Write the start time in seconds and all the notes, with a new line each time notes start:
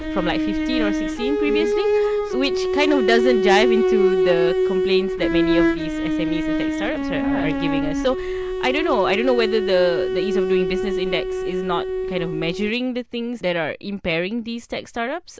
0.00 D#4
1.17 G#4
2.30 F#4
5.19 E4
5.76 D#4
6.93 C#4
8.09 F#4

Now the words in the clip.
from like 15 or 16 previously, so which kind of doesn't jive into the complaints that many of these SMEs and tech startups are, are giving us. So I don't know. I don't know whether the the ease of doing business index is not kind of measuring the things that are impairing these tech startups.